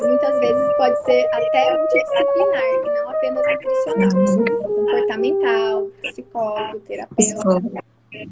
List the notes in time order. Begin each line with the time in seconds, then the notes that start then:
0.00 D5
1.04 D#5
2.08 C#5
2.57 C5
2.83 D5
3.10 D#5
3.35 D5
3.63 C5
3.87 A#4
4.12 C5
4.38 A#4
4.65 G#4
5.15 G4